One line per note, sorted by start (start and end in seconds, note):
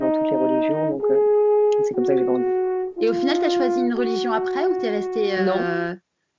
0.00 0.97 D#4
0.99 1.93 G#4
1.93 2.91 F#4
2.96 3.93 F4
3.93 5.90 F#4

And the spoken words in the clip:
dans toutes les religions. Donc c'est comme ça que j'ai grandi. Et au final, tu as choisi une religion après ou tu es resté. Euh... Non.